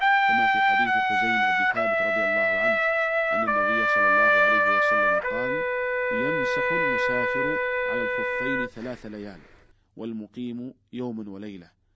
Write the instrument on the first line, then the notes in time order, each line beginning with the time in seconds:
trumpet
0.00 G5
0.86 F#5
1.75 E5
3.46 D5
5.23 B4